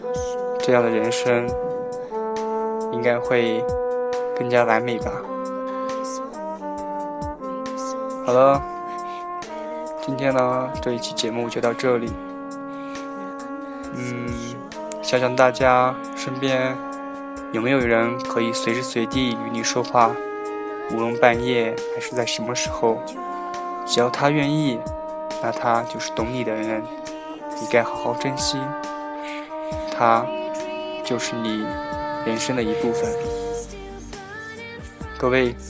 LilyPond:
\new Staff \with { instrumentName = "trombone" } { \time 4/4 \tempo 4 = 57 b2 a4 b4~ | b4 c'4 dis'16 d'8. c'4 | f'4 dis'2 cis'4~ | cis'2 dis'4 cis'4~ |
cis'4 c'4 cis'4 gis'4 | ais'4 dis'4 f'4 dis'4~ | dis'2 d'2 | dis'2 d'4 ais4 | }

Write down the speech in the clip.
这样的人生应该会更加完美吧。好了，今天呢这一期节目就到这里。嗯，想想大家身边有没有人可以随时随地与你说话，无论半夜还是在什么时候，只要他愿意，那他就是懂你的人，你该好好珍惜。他就是你人生的一部分。各位